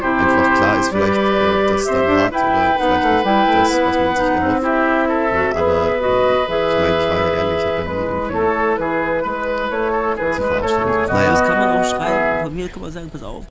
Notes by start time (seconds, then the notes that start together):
0.00 C3 E4 G4 C5
0.90 G3 G4 B4 D5
1.84 C4 C5 E5
2.06 D4
2.30 E4 B4 G5
2.76 B3 D#4 F#5
3.02 A3
3.23 G3 E4 G5
3.46 A3
3.68 B3 F#5
4.15 D#4
4.39 C4
4.60 E4 G4 E5
5.08 A4
5.34 F#4
5.53 B3 G#4 B4
5.99 F#4 D#5
6.47 E3 G#4 E5
7.85 G#3 E4 B4
8.28 A3 A4 C#5
8.76 E3 G#4 B4
9.23 G#3 B4
9.70 A3 C#5
9.91 A4
10.16 E3 G#4 B4
10.39 G#3 B4
10.61 A3 A4 C#5
10.87 G#4
11.07 B3 F#4 D#5
11.53 B2
12.01 E3 G#4 E5